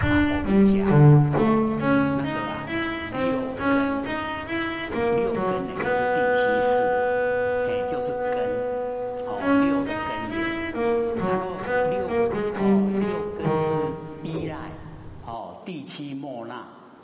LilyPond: \new Staff \with { instrumentName = "double bass" } { \time 4/4 \tempo 4 = 134 d'4 g4 d4 a4 | cis'4 dis'4 e'4 c'4 | cis'4 dis'4 e'4 ais4 | fis4 b2.~ |
b1~ | b4 cis'4 dis'4 e'4 | ais4 fis4 b4 ais8 gis8 | g4 gis4 dis2 | }